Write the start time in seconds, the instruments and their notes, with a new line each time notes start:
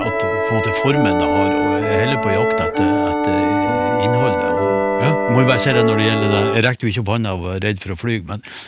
0.00 tuba C#4, trombone E4, horn A4, trumpet E5
0.89 trombone D4, tuba D4, trumpet F#5
1.81 trombone A3, tuba C#4, trumpet E5
2.73 trombone D4, tuba D4, trumpet F#5
3.63 tuba B3, horn B4
4.56 tuba G3, trumpet E5
5.68 tuba A3, trombone C#4, horn A4
6.16 horn G4